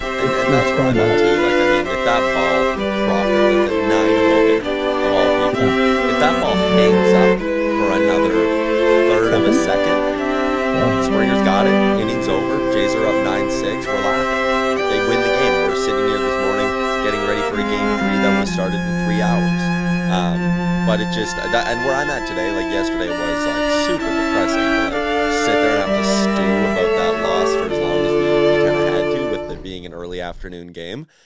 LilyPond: <<
  \new Staff \with { instrumentName = "violin" } { \time 4/4 \tempo 4 = 65 e''4 f''4 e''4 d''4 | c''4 d''4 e''4 d''8 c''8 | b'4 c''4 d''4 e''4 | d''4 c''2 e''4 |
g''4 e''2 f''4 | gis''2 a''2~ | a''4 ais''4 a''8 g''8 f''4 | e''2 d''2 | }
  \new Staff \with { instrumentName = "violin" } { \time 4/4 c''4 a'8 b'8 c''4 b'4 | a'4 g'2 a'4 | b'4 a'4 g'2~ | g'2. c''4 |
d''4 c''2.~ | c''1~ | c''4 d''4 e''4 d''4~ | d''4 cis''4 a'2 | }
  \new Staff \with { instrumentName = "viola" } { \time 4/4 g'4 f'4 g'4. f'8 | e'4 d'4 c'8 b8 a4 | e'4. f'8 e'8 d'4 c'8~ | c'8 b8 e'2 g'4~ |
g'2. c'4 | f'1~ | f'2 e'4 a'4 | ais'4 a'8 g'8 f'2 | }
  \new Staff \with { instrumentName = "cello" } { \time 4/4 c'4 d'4 c'4 g4 | a4 b4 c'4 fis4 | gis4 a4 b4 c'4 | g4 c2 c'4 |
b4 c'4. ais8 gis8 g8 | f2. f'4 | e'4 d'4 cis'4 d'4 | g4 a4 d2 | }
>>